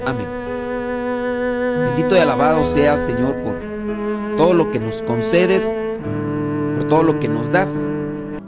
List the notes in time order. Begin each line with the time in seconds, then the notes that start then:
0.00 B3
3.61 G#3
4.80 A3
5.99 D3